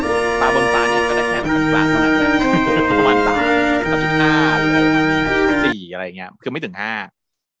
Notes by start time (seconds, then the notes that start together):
0.00 A#3 F4 D5 A#5
1.42 D#3 D#4 A#4 G5
1.93 D#4
2.18 D4
2.39 C4 C5
2.66 A#3
2.89 G#3 F5
3.34 A#3 D4 A#4
3.83 D#3 D#4 G5
5.25 D#4 G4
5.48 D4 F4